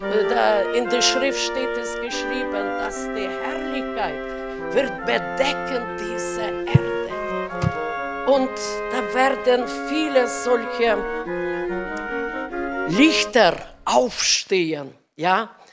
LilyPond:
<<
  \new Staff \with { instrumentName = "clarinet" } { \time 4/4 \tempo 4 = 144 d''4. dis''8 f''4 d''4~ | d''4 g''4 f''4 e''4~ | e''2. g''4 | f''2 c''2 |
cis''4 dis''4 f''2 | dis''2. f''4~ | f''2 fis''4 gis''4 | fis''2 f''4 dis''4 | }
  \new Staff \with { instrumentName = "trumpet" } { \time 4/4 ais'2 c''4 ais'4~ | ais'4 g'2.~ | g'1 | a'1 |
ais'4 c''4 cis''2 | c''2. cis''4~ | cis''2. b'4 | ais'2 gis'8 ais'8 c''4 | }
  \new Staff \with { instrumentName = "viola" } { \time 4/4 g'4 f'2.~ | f'4 d'2 c'4~ | c'1~ | c'2 f'2~ |
f'4 fis'4 gis'2~ | gis'1~ | gis'2 cis'8 dis'8 f'4~ | f'8 dis'8 cis'8 dis'8 f'8 fis'8 gis'4 | }
  \new Staff \with { instrumentName = "bassoon" } { \time 4/4 g8 a8 ais4 a4 ais4~ | ais4 b2 c'4~ | c'2. e4 | f1 |
ais4 gis8 fis8 f8 dis8 cis4 | gis2. cis'4 | cis4 cis'8 b8 ais4 f4 | fis8 gis8 ais8 c'8 cis'4 gis4 | }
>>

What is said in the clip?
äh, in der Schrift steht es geschrieben, dass die Herrlichkeit wird bedecken diese Erde. Und da werden viele solche Lichter aufstehen, ja,